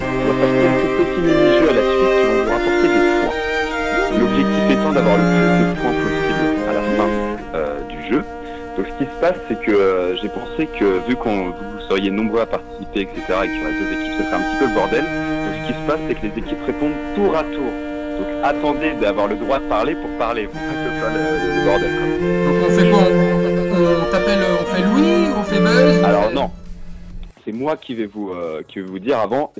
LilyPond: <<
  \new Staff \with { instrumentName = "violin" } { \time 4/4 \tempo 4 = 73 c''4. d''8 dis''4 f''4 | g''8 f''8 dis''4 f''4 g''4 | f''1~ | f''1 |
g''1 | f''1~ | f''4 g''2 c''4~ | c''4 d''4 dis''4 d''4 | }
  \new Staff \with { instrumentName = "violin" } { \time 4/4 g'2 c''4 ais'4~ | ais'2 gis'4 g'4 | c''4 ais'2.~ | ais'1~ |
ais'1~ | ais'1~ | ais'2. a'4~ | a'4 ais'2 a'4 | }
  \new Staff \with { instrumentName = "viola" } { \time 4/4 dis'4. f'8 g'4 f'4 | dis'2 d'4 dis'4~ | dis'4 d'2.~ | d'1 |
dis'1 | d'1~ | d'4 dis'4 f'2~ | f'2 ais4 d'4 | }
  \new Staff \with { instrumentName = "cello" } { \time 4/4 c4 c'2 d'4 | dis'4 g4 f4 dis4 | gis4 ais2.~ | ais1 |
dis'2 dis2 | ais1~ | ais4 dis4 d8 dis8 f4~ | f4 ais4 g4 f4 | }
>>